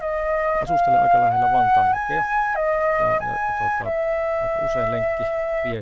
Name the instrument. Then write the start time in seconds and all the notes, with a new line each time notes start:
flute
0.00 D#5
0.66 F5
1.30 F#5
1.92 G#5
2.55 D#5
3.19 G#5
3.83 E5